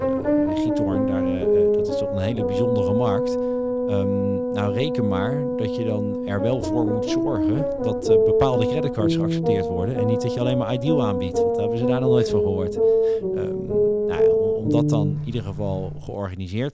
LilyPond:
\new Staff \with { instrumentName = "tuba" } { \time 4/4 \tempo 4 = 127 c'8 d'8 dis'8 d'8 c'4 gis4 | cis'4 b2.~ | b1~ | b4. cis'8 dis'8 b8 e'8 dis'8 |
cis'8 b8 a4 b4 e4 | ais4 b4 cis'4 b4 | ais4 b8 a8 gis4 a4 | fis4 gis4 a4 d4 | }